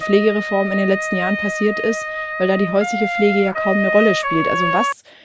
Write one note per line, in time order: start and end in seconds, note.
0.00 2.80 D#5
2.80 3.51 F5
3.54 4.22 D#5
4.22 4.93 C#5